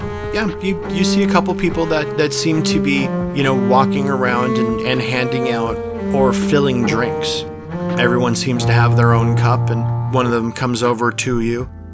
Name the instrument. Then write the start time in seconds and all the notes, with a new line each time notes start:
double bass
0.00 G#3
0.85 G3
1.71 G#3
2.56 G3
3.00 F3
3.41 G3
4.29 A3
5.15 A#3
5.98 G3
6.86 D#3
7.72 F3
8.57 A#2